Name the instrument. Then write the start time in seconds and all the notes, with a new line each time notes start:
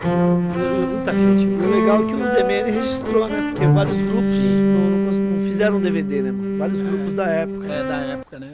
double bass
0.03 F3
0.55 C4
1.08 G3
1.65 A3
2.19 B3
2.74 C4
3.06 A3
3.28 D4
3.58 D3
3.87 G3
7.69 C4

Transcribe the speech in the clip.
Eu- eu- muita gente. E o legal é que o DMN registrou, né? Porque vários grupos Sim. não, não, não fizeram DVD, né, mano? Vários grupos da época. É, da época, né?